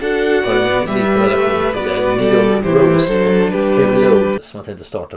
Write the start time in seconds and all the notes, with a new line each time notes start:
0.00 D4 F#4 A4 F#5
0.43 B3 D5
0.85 G3 G4 B4 E5
1.32 A3
1.74 B3 F#4 D5
2.18 G3 A4
2.62 E3 E4 G4 C5
3.07 F#3 D4 A4
3.50 G3 G4 B4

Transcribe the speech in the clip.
har en liten relation till är Neon Rose och Heavy Load som jag tänkte starta